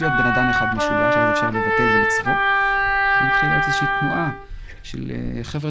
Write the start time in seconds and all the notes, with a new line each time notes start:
0.00 F#4
0.76 D4
1.53 A4
2.24 G4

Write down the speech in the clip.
להיות בן אדם אחד משוגע, שאז אפשר לבטל ולצחוק, פתאום התחילה להיות איזושהי תנועה של אה, חבר'ה